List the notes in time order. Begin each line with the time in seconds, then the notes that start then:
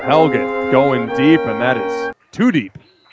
0.00 C4 G#4 F5
1.06 A#3 C#4 A#4 G5